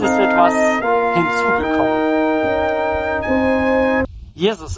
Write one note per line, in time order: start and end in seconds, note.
0.00 0.80 C4
0.00 0.82 D#4
0.00 0.81 A4
0.00 0.43 F5
0.44 0.81 D#5
0.80 1.60 A#3
0.80 1.61 F4
0.80 3.24 A#4
0.80 1.62 F5
1.60 2.41 D#4
1.60 4.05 D#4
1.60 3.21 G5
2.43 3.24 C#4
3.21 4.05 C4
3.21 4.05 C5
3.21 4.03 G#5